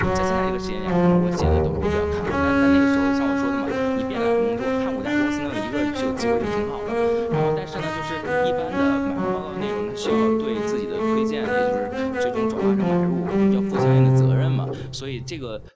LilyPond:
\new Staff \with { instrumentName = "double bass" } { \time 4/4 \tempo 4 = 131 fis2 f4 dis,4 | gis4 cis'2. | c'4 ais4 c'4 d'4 | dis'8 d'8 c'8 ais8 gis4 ais4 |
dis4 dis'4 b4 cis'4 | fis4 gis4 a4 gis4 | a4 b4 c'8 b8 a8 g8 | f4 g4 c2 | }